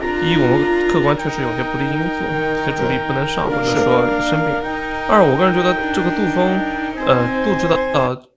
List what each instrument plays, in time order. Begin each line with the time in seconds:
0.00 double bass D4, viola F4, violin A#4, clarinet A#5
1.16 double bass D#4, viola D#4, clarinet G5
2.29 double bass D#3
3.48 double bass A#3, viola D4, clarinet F5
4.62 double bass D#4, viola D#4, clarinet G5
5.80 double bass D4
6.93 double bass C4, violin C5, clarinet G#5